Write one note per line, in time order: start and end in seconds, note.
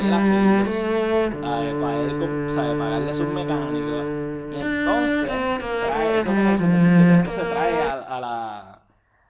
0.00 0.65 G3
0.65 1.31 A3
1.32 4.61 D3
4.61 5.27 D4
5.27 5.60 C4
5.60 5.92 A#3
5.92 6.25 A3
6.26 6.59 G3
6.59 7.25 F3
7.25 7.91 A#3